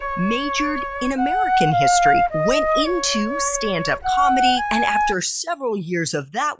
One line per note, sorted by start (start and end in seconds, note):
0.00 1.14 C#5
1.15 1.71 F#5
1.71 2.28 F5
2.30 2.84 D#5
2.84 3.98 C#5
4.02 4.56 F#5
4.56 5.13 G#5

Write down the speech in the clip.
majored in American history, went into stand up comedy, and after several years of that